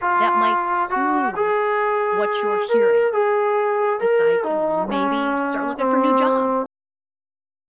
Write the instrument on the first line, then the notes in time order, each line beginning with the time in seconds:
trombone
0.01 F4
0.89 F#4
1.36 G#4
2.68 A#4
3.12 G#4
4.00 A#4
4.43 D#4
4.90 C#4
5.77 C4